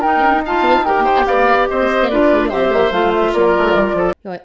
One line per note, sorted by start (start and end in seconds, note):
0.00 1.26 D#4
0.00 0.45 D#4
0.00 0.41 A#4
0.00 0.42 G5
0.45 0.85 F4
0.45 0.85 F5
0.45 0.84 A5
0.84 2.09 G4
0.84 1.03 A#4
0.84 1.26 G5
1.03 1.24 C5
1.26 1.67 B3
1.26 1.68 D5
1.26 1.67 F5
1.68 2.11 C4
1.68 2.10 C5
1.68 2.08 D#5
2.08 2.52 D4
2.08 2.50 F4
2.08 2.48 B4
2.08 2.49 D5
2.48 2.72 C4
2.48 2.91 G4
2.48 3.31 C5
2.48 2.91 E5
2.72 2.91 A#3
2.91 3.32 A3
2.91 4.13 F4
2.91 3.12 F5
3.14 3.33 E5
3.33 3.54 A#3
3.33 3.95 A#4
3.33 4.13 D5
3.57 3.74 A3
3.74 3.93 G3
3.93 4.13 F3
3.93 4.13 A4